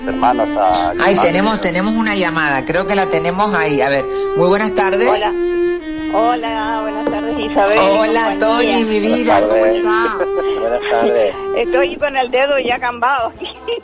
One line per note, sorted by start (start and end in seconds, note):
0.00 0.31 C4
0.31 0.61 D4
0.62 0.92 D#4
0.92 1.22 F4
1.22 1.52 D4
1.54 2.74 D#4
2.74 3.35 G4
3.36 3.97 G#4
3.97 4.58 G4
4.58 5.19 F#4
5.22 5.80 F4
5.80 6.41 D#4
6.42 7.64 D4
7.65 8.25 D#4
8.25 8.86 D4
8.89 9.48 D#4
9.48 10.09 F4
10.10 10.67 G4
10.67 11.28 G#4
11.32 11.63 G4
11.63 11.93 F4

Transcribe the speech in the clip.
tus hermanos. A Ay, tenemos, tenemos una llamada, creo que la tenemos ahí. A ver, muy buenas tardes. Hola. Hola, buenas tardes Isabel. Hola, compañía. Tony, mi vida, ¿cómo está? Buenas tardes. Estoy con el dedo ya cambado.